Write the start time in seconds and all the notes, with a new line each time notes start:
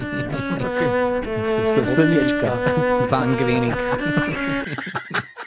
0.00 D4
0.33 C#4
0.60 B3
1.25 A3
1.83 D4
2.47 B3
3.09 A#3
3.72 B3
3.99 D4
4.35 C#4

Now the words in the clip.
Ja som taký, taký Slniečka. Sangvinik.